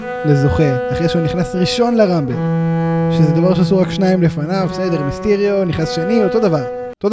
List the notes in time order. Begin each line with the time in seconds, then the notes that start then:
0.00 B3
2.32 E3
4.64 F#3
5.78 B3